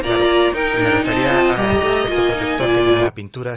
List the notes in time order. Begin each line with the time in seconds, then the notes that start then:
0.00 A#3 F4 D5 A#5
0.52 D#4 A#4 G5
0.79 D4
1.04 C4 D#5 A5
1.29 F4
1.56 G3 G4 A#5
1.82 A3
2.08 A#3 F4 G#5
2.34 D#4
2.58 A#2 F4 D5